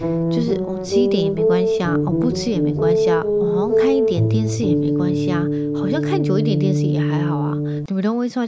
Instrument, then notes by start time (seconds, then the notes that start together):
tuba
0.00 E3
0.47 F#3
0.90 G3
1.36 A3
1.84 D3
2.08 E3
2.30 F#3
2.52 D3
2.78 A3
3.21 G#3
3.68 A3
4.15 A2
4.61 D3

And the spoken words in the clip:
就是我、吃一点也没关系啊，哦不吃也没关系啊，我、好像看一点电视也没关系啊，好像看久一点电视也还好啊。你们懂我意思吗？